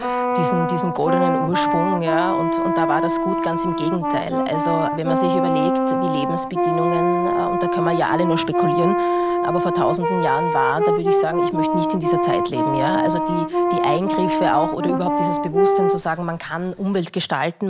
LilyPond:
\new Staff \with { instrumentName = "saxophone" } { \time 4/4 \tempo 4 = 120 b2 c'4 d'4 | e'1 | d'8 c'8 d'4 c'2~ | c'4 f'2. |
e'4 f'2. | ais'4. gis'8 g'8 f'8 dis'4 | f'4 dis'2 f'4 | dis'4. d'16 c'16 d'4 g'4 | }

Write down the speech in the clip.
diesen, diesen goldenen Ursprung, ja, und, und da war das gut, ganz im Gegenteil. Also wenn man sich überlegt, wie Lebensbedingungen, äh, und da können wir ja alle nur spekulieren, aber vor tausenden Jahren war, da würde ich sagen, ich möchte nicht in dieser Zeit leben, ja. Also die, die Eingriffe auch oder überhaupt dieses Bewusstsein zu sagen, man kann Umwelt gestalten,